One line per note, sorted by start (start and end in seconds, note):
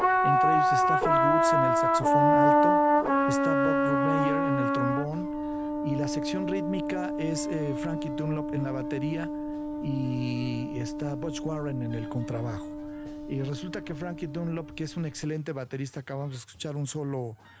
0.00 1.02 F#4
1.04 2.02 E4
2.02 3.04 D4
3.06 5.07 C#4
5.07 15.24 D4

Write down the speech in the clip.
Entre ellos está Phil Woods en el saxofón alto, está Buck Brubaker en el trombón, y la sección rítmica es eh, Frankie Dunlop en la batería y está Butch Warren en el contrabajo. Y resulta que Frankie Dunlop, que es un excelente baterista, acabamos de escuchar un solo